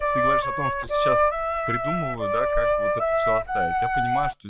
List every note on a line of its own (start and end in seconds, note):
0.00 0.41 D5
0.41 0.84 C#5
0.89 1.30 D5
1.30 2.17 E5
2.18 2.99 D5
2.99 3.43 E5
3.46 4.32 F#5